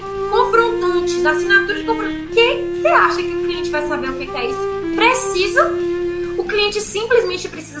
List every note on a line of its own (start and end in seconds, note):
0.00 0.54 G4
0.54 1.68 F4
1.68 2.25 D#4
2.27 4.26 F4
4.26 4.83 G4
4.83 5.10 E4
5.10 5.39 G4
5.42 6.56 F4